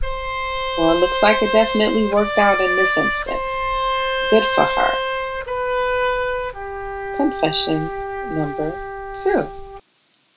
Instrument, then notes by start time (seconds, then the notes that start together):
oboe
0.02 C5
2.16 D5
3.26 C5
5.46 B4
6.53 G4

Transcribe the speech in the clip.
Well, it looks like it definitely worked out in this instance. Good for her. Confession number two.